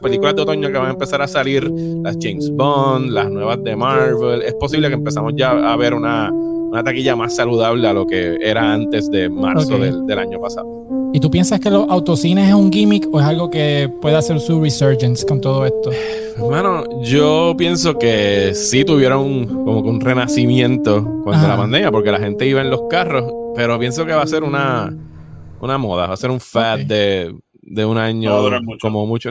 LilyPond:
\new Staff \with { instrumentName = "tuba" } { \time 4/4 \tempo 4 = 77 g4 fis4 e4 d4 | g4 a4 d4 d'4 | e'4 f'4 e'4 d'4 | c'4 ais4 c'4 d'4 |
dis'4 f'4 ais4 a8 g8 | a4 ais4 c'4 ais8 gis8 | g4 c'4 d'4 dis'4 | gis4 ais2 dis4 | }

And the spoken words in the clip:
películas de otoño que van a empezar a salir, las James Bond, las nuevas de Marvel, es posible que empezamos ya a ver una, una taquilla más saludable a lo que era antes de marzo del, del año pasado. ¿Y tú piensas que los autocines es un gimmick o es algo que puede hacer su resurgence con todo esto? Hermano, yo pienso que sí tuvieron como que un renacimiento cuando la pandemia, porque la gente iba en los carros, pero pienso que va a ser una, una moda, va a ser un fad de, de, un año como mucho.